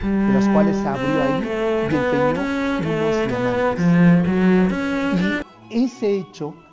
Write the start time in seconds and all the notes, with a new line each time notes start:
0.02 G3
0.94 C4
1.43 A3
1.91 B3
2.35 C#4
2.83 A3
3.29 B3
3.77 F3
4.26 F#3
4.70 C#4
5.20 D4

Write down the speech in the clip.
de las cuales abrió ahí y empeñó unos diamantes. Y ese hecho